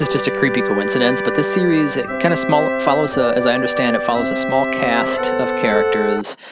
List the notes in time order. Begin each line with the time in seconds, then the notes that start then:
0.00 G3 G4 B4 D5
2.07 C4 C5 E5
3.09 B3 D5
4.14 C4 C5 E5
5.16 B3 A4 F#5
5.70 A3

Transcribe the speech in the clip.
it's just a creepy coincidence, but this series it kind of small follows, a, as I understand it, follows a small cast of characters